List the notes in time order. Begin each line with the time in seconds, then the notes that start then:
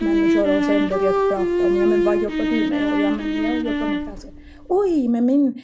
0.00 E4
0.44 D4
0.91 G4
1.36 F4
2.28 D#4
2.71 D4
3.19 D#4
3.64 D4